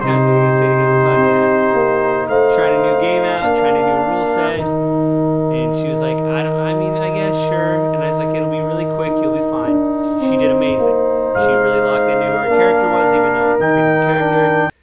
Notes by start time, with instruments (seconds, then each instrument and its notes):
0.00 tuba C3, trombone D#4, horn G4, trumpet C5
1.15 tuba C4
1.73 tuba A#3
2.28 tuba A3, horn C5, trumpet F5
3.40 tuba A#3, trombone D4, horn A#4
4.52 tuba D#3, trombone D#4, trumpet G5
9.06 tuba D#4
9.64 tuba D4
10.19 tuba C4, horn C5
10.78 tuba A#3
11.34 tuba G#3, trumpet F5
12.42 tuba A#3, trombone D4, horn A#4
13.58 tuba D#3, trombone D#4, trumpet G5
14.16 trombone D4